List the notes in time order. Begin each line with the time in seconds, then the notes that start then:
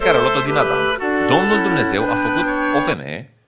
0.00 A3 A4 C5 E5
0.45 G4 B4
0.96 D4 F#4 A4 F#5
1.47 C#4 E4
1.95 B3 D4 B4 G5
2.46 C#5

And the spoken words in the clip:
care a luat-o din Adam, Domnul Dumnezeu a făcut o femeie